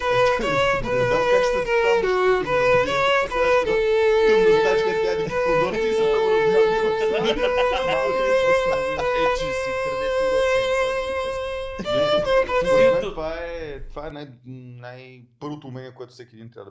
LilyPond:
\new Staff \with { instrumentName = "violin" } { \time 4/4 \tempo 4 = 147 b'4 cis''4 b'2 | ais'4 fis'4 b'4 cis''4 | b'4 a'2.~ | a'4 b'4 a'2~ |
a'2 b'4 c''4~ | c''2 b'4 c''4~ | c''1~ | c''4 d''4 c''8 b'8 c''4 | }